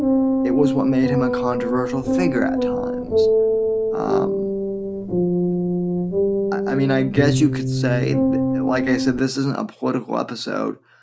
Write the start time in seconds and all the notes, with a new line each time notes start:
0.00 C4
1.02 B3
2.05 C4
2.55 B3
3.09 A3
4.06 G3
5.10 F3
6.11 G3
7.16 C3
8.11 C4